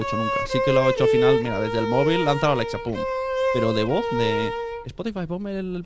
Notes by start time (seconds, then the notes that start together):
0.00 C#5
0.48 C5
0.96 A4
1.44 A#4
2.93 C5
3.88 A#4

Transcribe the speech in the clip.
he hecho nunca. Sí que lo he hecho al final, mira, desde el móvil, lanza Alexa, pum. Pero de voz, de Spotify, ponme el